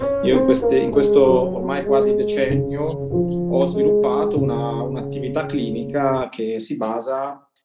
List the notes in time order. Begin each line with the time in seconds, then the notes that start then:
0.00 C#4
0.32 C4
0.61 A#3
0.93 G#3
1.26 F#3
1.84 G#3
2.49 C#3
3.12 F3
3.73 G#3
4.36 C#3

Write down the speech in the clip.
io in, queste, in questo ormai quasi decennio ho sviluppato una, un'attività clinica che si basa